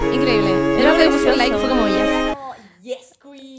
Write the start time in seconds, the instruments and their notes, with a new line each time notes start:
0.00 cello C#3, viola E4, violin G#4 C#5
0.81 cello C#4
1.56 cello C4, viola D#4, violin D#5